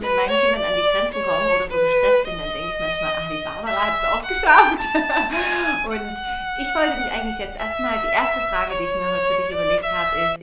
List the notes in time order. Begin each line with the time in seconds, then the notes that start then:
0.02 B4
0.28 C#5
0.55 D5
1.11 C#5
1.70 B4
2.25 D#5
3.66 E5
4.22 F#5
4.47 G5
4.77 A5
5.31 G#5
5.90 F#5
7.58 E5
8.69 C#5
9.51 D5
9.82 E5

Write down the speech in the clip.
mit meinen Kindern an die Grenzen komme oder so gestresst bin, dann denke ich manchmal, ach, die Barbara hat es auch geschafft. Und ich wollte dich eigentlich jetzt erstmal, die erste Frage, die ich mir heute für dich überlegt habe, ist,